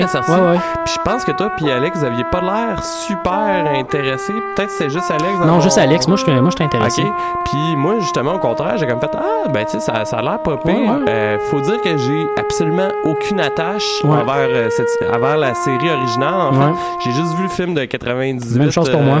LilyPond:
\new Staff \with { instrumentName = "trombone" } { \time 4/4 \tempo 4 = 109 fis'4 e'4 fis'4 e'4~ | e'2 d'4 g'4~ | g'4 f'4 dis'4 c'4 | f'2. dis'4~ |
dis'1 | gis'1~ | gis'2 ais'2 | f'1 | }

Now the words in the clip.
est sorti. Ouais, ouais. Puis je pense que toi puis Alex, vous aviez pas l'air super intéressé. Peut-être c'est juste Alex. Non, mon- juste Alex. Moi, je moi, intéressé. OK. Puis moi, justement, au contraire, j'ai comme fait Ah, ben, tu sais, ça, ça a l'air pas pire. Ouais, ouais. Euh, faut dire que j'ai absolument aucune attache Ouais. envers, euh, cette, envers la série originale. En fait, j'ai juste vu le film de 98. Même chose pour moi.